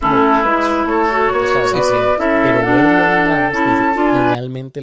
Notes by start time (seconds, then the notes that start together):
0.01 A3 C#4 E4 A4
0.42 G#3 E4 B4
0.85 A3 A4 C#5
1.10 F#4
1.32 A#3 C#5
1.72 B3 B4 D5
2.16 C#4 E4 A4 E5
2.61 D4 F#5
3.29 G5
3.52 C#4 E4 A5
3.93 D4 F4
4.06 G#5
4.14 B4